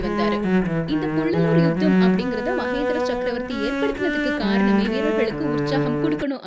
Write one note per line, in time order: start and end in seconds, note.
0.02 0.44 G#3
0.44 0.66 F#3
0.66 0.88 E3
0.89 1.32 D#3
1.32 1.75 E3
1.75 2.19 F#3
2.19 3.50 B3
3.50 3.94 C#4
3.98 4.41 D4
4.41 4.85 G3
4.86 5.30 A3
5.31 6.19 D3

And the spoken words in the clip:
வந்தாரு. இந்த புள்ளலூர் யுத்தம் அப்படிங்கிறத மகேந்திர சக்கரவர்த்தி ஏற்படுத்தினதுக்கு காரணமே வீரர்களுக்கு உற்சாகம் கொடுக்கணும்